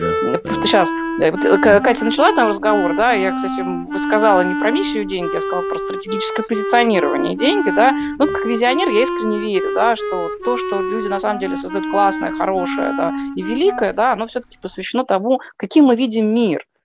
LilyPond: \new Staff \with { instrumentName = "clarinet" } { \time 4/4 \tempo 4 = 139 a'4 e'2 d'4 | c'8 d'8 e'4 d'4 c'4~ | c'4 d'2. | g'2 a'4 g'4 |
f'4 d'2 g'4 | f'2 g'4 gis'4 | fis'2 b8 cis'8 dis'4~ | dis'4 cis'2 dis'8 b8 | }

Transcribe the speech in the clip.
Вот, сейчас, вот, э, Катя начала там разговор, да, я, кстати, сказала не про миссию деньги, я сказала про стратегическое позиционирование деньги, да, ну, как визионер я искренне верю, да, что то, что люди на самом деле создают классное, хорошее, да, и великое, да, оно все-таки посвящено тому, каким мы видим мир,